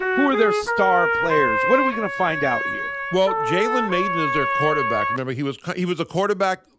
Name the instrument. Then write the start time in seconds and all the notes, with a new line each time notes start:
trumpet
0.00 F#4
0.33 G#4
0.66 A#4
1.29 C5
1.91 C#5
3.26 A4
3.89 C#5